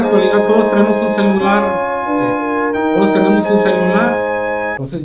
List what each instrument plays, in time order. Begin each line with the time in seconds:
0.00 tuba G#3, trombone D#4, horn C5, trumpet G#5
1.37 tuba C#4, trombone F4, horn C#5
2.05 tuba D4, horn B4
2.38 horn A#4
2.73 trombone D#4, tuba D#4, trumpet G5
3.42 tuba G#3, horn C5, trumpet G#5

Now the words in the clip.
actualidad todos tenemos un celular, este, todos tenemos un celular. Entonces